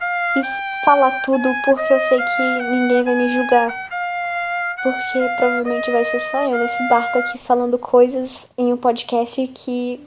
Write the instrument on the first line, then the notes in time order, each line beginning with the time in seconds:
trumpet
0.00 F5
0.42 G5
1.32 G#5
1.76 D#5
2.18 F5
2.59 F#5
3.05 G#5
3.68 F#5
3.90 F5
4.77 F#5
5.20 F5
5.64 D#5
6.52 F5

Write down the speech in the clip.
e falar tudo, porque eu sei que ninguém vai me julgar. Porque provavelmente vai ser só eu nesse barco aqui falando coisas em um podcast que